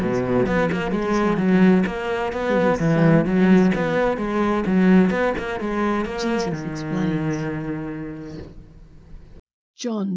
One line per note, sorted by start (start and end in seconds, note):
0.00 0.46 B2
0.46 0.69 B3
0.71 0.91 A#3
0.91 1.37 G#3
1.37 1.84 F#3
1.86 2.32 A#3
2.32 2.79 B3
2.79 3.25 E3
3.25 3.71 F#3
3.74 4.17 B3
4.17 4.63 G#3
4.66 5.10 F#3
5.10 5.33 B3
5.38 5.60 A#3
5.60 6.05 G#3
6.05 6.51 A#3
6.52 8.38 D#3